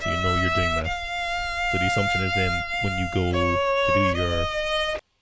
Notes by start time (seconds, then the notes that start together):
0.00 E5
0.84 F5
3.33 C#5
4.14 D#5